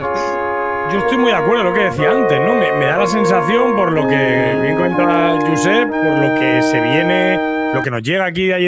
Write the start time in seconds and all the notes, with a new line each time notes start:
0.00 C#4 F4 G#4 C#5
0.96 A#4
1.02 A#3
1.96 A3 F#4 C5 D#5
2.94 A#3 F4 A#4 C#5
3.93 C4 D#4 G#4 G#5
4.91 D4 F4 A#4
5.88 D#4 G5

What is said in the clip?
aspecto? Yo estoy muy de acuerdo con lo que decía antes, ¿no? Me, me da la sensación, por lo que Mm. bien comenta Josep, por lo que se viene, lo que nos llega aquí de allí